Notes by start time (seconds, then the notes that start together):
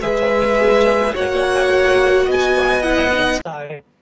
0.00 G#3 G#4 B4 E5
1.13 A#3 F#4 C#5 F#5
2.25 B3 D#5 G#5
2.82 E4 F#5
3.11 D#4